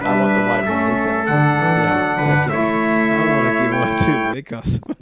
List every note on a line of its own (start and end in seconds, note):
0.00 0.66 G3
0.00 0.63 D4
0.00 0.62 B4
0.00 1.26 E5
0.63 1.28 A3
0.63 1.25 C#4
0.63 2.17 A4
1.26 1.59 D3
1.26 2.49 D4
1.26 2.49 F#5
1.59 1.88 E3
1.88 2.19 F#3
2.17 2.49 D3
2.17 2.48 B4
2.49 4.34 A3
2.49 4.34 E4
2.49 4.34 C#5
2.49 3.71 E5
3.71 4.33 G5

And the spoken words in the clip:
I want the white one. they sound so good. Yeah, too. yeah. I can't. I want to get one too, but they cost.